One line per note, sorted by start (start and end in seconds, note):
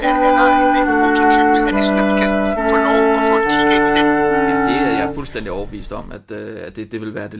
0.00 0.86 B3
0.00 2.57 D4
0.00 0.85 B4
0.00 0.84 G5
0.84 1.70 A3
0.84 1.71 F#4
0.84 1.70 F#5
1.70 2.54 G3
1.70 2.55 B4
1.70 3.42 E5
2.54 3.40 A3
2.54 3.42 C#4
2.54 5.12 A4
3.42 5.16 D3
3.42 4.27 D4
3.42 5.13 F#5
4.27 5.13 C#4